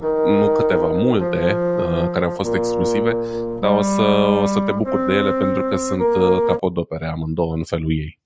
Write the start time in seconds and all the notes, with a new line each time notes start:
0.00 D#3
1.18 F3
2.42 A#2
3.61 G3
4.84 C4
5.98 A#3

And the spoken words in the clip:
nu câteva, multe, uh, care au fost exclusive, dar o să, o să te bucuri de ele pentru că sunt uh, capodopere amândouă în felul ei.